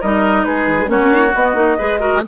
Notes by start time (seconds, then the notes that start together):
0.00 G3 D#4 A#4 D#5
0.44 G#3 G#4 B4
0.86 A#3 C#4 F#4 C#5
1.34 B3 D#5
1.54 A#3 D#4
1.77 G#3 G#4 B4
1.99 F#4 A#4